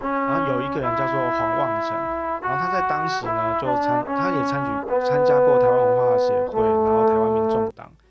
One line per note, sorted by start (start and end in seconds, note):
0.01 0.82 C#4
0.82 2.42 E4
2.42 3.23 F#4
3.25 3.64 E4
3.64 4.05 D4
4.05 4.86 C#4
4.89 6.51 B3
6.51 7.71 A3